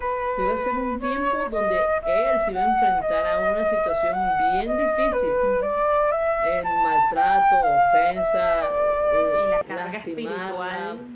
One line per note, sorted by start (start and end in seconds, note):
0.00 1.00 B4
1.00 1.50 C#5
1.51 2.01 D#5
2.02 2.52 E5
2.52 3.01 F#5
3.01 3.88 D#5
3.88 4.12 E5
4.12 4.62 F#5
4.65 5.12 D#5
5.12 5.61 B4
5.61 6.11 D5
6.11 6.61 E5
6.63 7.13 A5
7.15 7.62 G5
7.62 8.12 F5
8.15 8.61 E5
8.61 9.61 D5